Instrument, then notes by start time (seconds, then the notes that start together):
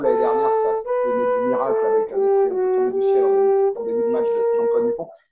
horn
0.02 A4
0.85 B4
1.66 A4
2.12 G4
2.50 F#4
2.91 G4
3.75 A#4